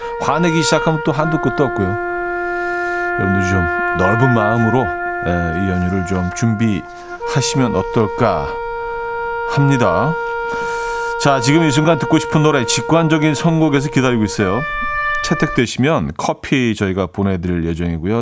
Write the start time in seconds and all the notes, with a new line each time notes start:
0.00 A#4
1.19 F4
7.19 A#4
14.38 D5